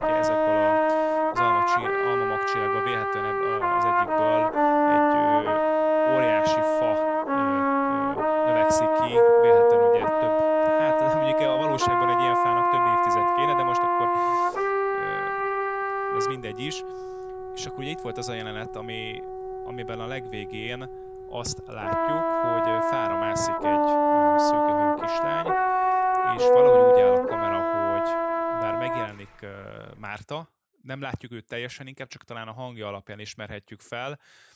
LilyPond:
\new Staff \with { instrumentName = "trombone" } { \time 4/4 \tempo 4 = 66 dis'4. f'8 g'2 | f'8 dis'8 d'4 dis'2 | cis'4 dis'4 ais4 dis'4~ | dis'4 f'2. |
g'2 fis'2~ | fis'1 | e'2 d'4. e'8 | fis'4 b4 e'2 | }